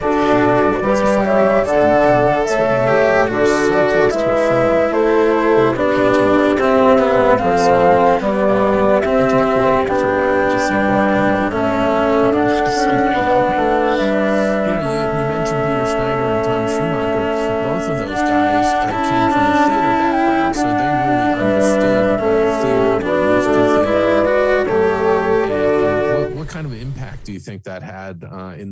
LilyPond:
<<
  \new Staff \with { instrumentName = "flute" } { \time 4/4 \tempo 4 = 73 d''4. e''8 fis''4 e''4 | d''4 e''4 c''4 d''4 | e''4 f''4 d''4 e''4 | g''2 e''4 fis''4~ |
fis''4 e''2.~ | e''2 fis''4 a''4~ | a''8 g''8 fis''4 e''2 | d''2 cis''4 d''4 | }
  \new Staff \with { instrumentName = "horn" } { \time 4/4 a'4 b'8 cis''8 d''4 cis''4 | a'4 b'4 a'4 g'4~ | g'4 a'4 g'2~ | g'4 b'4 a'2 |
b'2 a'2~ | a'1~ | a'2 b'4 a'8 g'8 | fis'4 b'4 a'2 | }
  \new Staff \with { instrumentName = "cello" } { \time 4/4 fis'4 g'4 a'4. g'8 | fis'4 e'2 d'4 | c'8 b8 c'4 b4 c'4 | d'2 cis'4 d'4~ |
d'2 cis'2~ | cis'2 d'4 e'8 d'8 | e'4 d'2 cis'4 | d'4 e'8 fis'8 g'4 fis'4 | }
  \new Staff \with { instrumentName = "bassoon" } { \time 4/4 d'4 g4 d4 a4 | d4 gis4 a4 b4 | c'4 f4 g4 c'4 | b4 g4 a4 d'8 cis'8 |
b8 a8 g4 a2~ | a2 d'4 cis'4~ | cis'4 d'4 g4 a4 | b8 a8 gis4 a4 d4 | }
>>